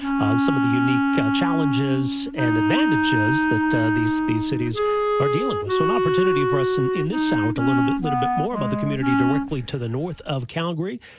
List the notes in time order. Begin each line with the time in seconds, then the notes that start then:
0.00 C#4
2.34 D#4
4.73 G#4
5.66 F#4
7.08 D#4
7.54 C#4
8.00 B3
8.50 G#3
8.98 C#4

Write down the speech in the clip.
uh, and some of the unique uh, challenges and advantages that these these cities are dealing with. So an opportunity for us in, in this hour to a bit, little bit more about the community directly to the north of Calgary,